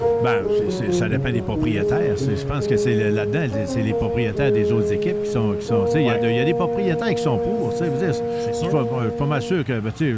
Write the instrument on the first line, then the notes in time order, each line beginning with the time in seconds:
tuba
0.00 A#3
0.43 G#3
0.65 F#3
0.86 F3
1.10 C#3
1.31 F#3
1.52 D#3
1.74 G#3
2.19 C#3
2.58 G#3
3.50 C#4
3.67 C4
3.89 A#3
4.35 G#3
5.68 A#3